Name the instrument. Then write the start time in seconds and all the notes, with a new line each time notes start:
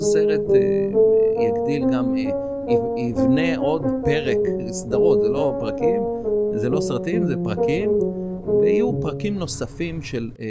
tuba
0.00 G#3
0.47 G3
0.93 A3
1.36 A#3
1.80 C4
2.24 C#4
2.67 A#3
3.15 C4
3.58 C#4
3.82 C4
4.03 A#3
4.25 G#3
4.44 F#3
4.90 G#3
5.35 C#4
5.79 A#3
6.23 G#3
6.70 F#3
7.12 F3
7.57 A#3
7.80 G#3
7.98 F#3
8.46 G#3
8.88 C#3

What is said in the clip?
סרט יגדיל גם, יב- יבנה עוד פרק, סדרות, זה לא פרקים, זה לא סרטים, זה פרקים. ויהיו פרקים נוספים של,